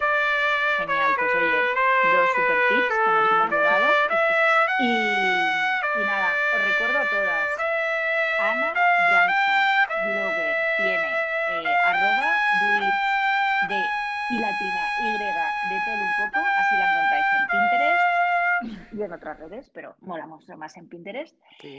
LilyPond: \new Staff \with { instrumentName = "trumpet" } { \time 4/4 \tempo 4 = 103 d''4. cis''8 b'4 c''4 | b'4 a'4 d''4 e''4 | fis''2 d''2~ | d''4 e''2 f''4 |
g''4 e''2. | f''8 g''8 gis''4 g''4. gis''8~ | gis''1 | g''2 f''2 | }